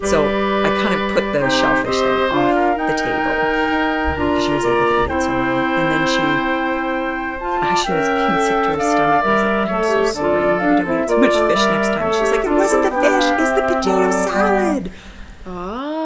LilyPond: <<
  \new Staff \with { instrumentName = "flute" } { \time 4/4 \tempo 4 = 130 d''2. c''4 | dis''4 f''4 g''2~ | g''4 ais''2 g''4~ | g''1 |
a''4 g''2 f''4 | e''2 d''4 f''8 e''8 | d''4 e''2 d''4 | g''8 f''8 e''4 d''2 | }
  \new Staff \with { instrumentName = "oboe" } { \time 4/4 b'2. g'4 | c''4. ais'2~ ais'8~ | ais'2 d''4 c''4~ | c''1~ |
c''8 d''8 e''2 d''4~ | d''4 cis''4 a'2 | d''2 cis''4 a'4 | g'2 a'4 g'4 | }
  \new Staff \with { instrumentName = "clarinet" } { \time 4/4 g'2. dis'4 | g'4 f'4 dis'2~ | dis'4 f'2 e'4~ | e'1 |
f'4 ais'4 a'2 | ais'4 a'8 g'8 f'4 d'8 e'8 | f'4 ais'4 a'8 g'8 f'8 e'8 | d'4 c'2 b4 | }
  \new Staff \with { instrumentName = "bassoon" } { \time 4/4 g2. c4 | c'4 d'4 dis'4 dis4 | dis'4 d'4 ais4 c'4~ | c'1 |
f'4 cis'2 d'4 | g4 a4 d4 d'8 c'8 | ais8 a8 g4 a4 d'8 c'8 | b4 c'4 fis4 g4 | }
>>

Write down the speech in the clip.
So I kind of put the shellfish thing off the table um, because she was able to eat it so well. And then she, as she was being sick to her stomach, I was like, I'm so sorry. Maybe don't eat so much fish next time. And she's like, it wasn't the fish, it's the potato salad. Oh.